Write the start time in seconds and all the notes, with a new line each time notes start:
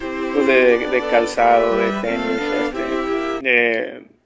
0.00 C4 E4 G4 C5
0.67 B3 D4 D5
0.99 A4
1.36 A3 G4 B4 E5
1.69 G3
2.04 A3 C4 A4 F5
2.38 B3 D4
2.72 C4 E4 G4 E5
3.07 A#3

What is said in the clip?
pues de, de calzado, de tenis, este, de,